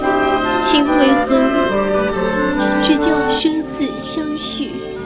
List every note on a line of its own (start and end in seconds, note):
0.00 0.42 E4
0.00 0.42 G4
0.00 0.84 C5
0.00 0.43 G5
0.42 0.84 F4
0.42 0.63 F4
0.42 0.86 A5
0.65 0.84 E4
0.84 1.26 B3
0.84 1.27 D4
0.84 1.27 D5
0.84 1.06 G5
1.06 1.28 F5
1.26 1.68 C4
1.26 1.49 E4
1.26 1.91 C5
1.26 1.70 E5
1.49 1.70 F4
1.68 2.11 G3
1.68 2.33 G4
1.68 2.13 D5
1.93 2.11 B4
2.11 2.57 F#3
2.11 2.54 A4
2.11 2.54 C5
2.33 3.18 D4
2.54 2.95 G3
2.54 3.00 G4
2.54 2.96 B4
2.95 3.38 D3
2.95 3.40 F#4
2.95 3.40 A4
3.18 3.39 C4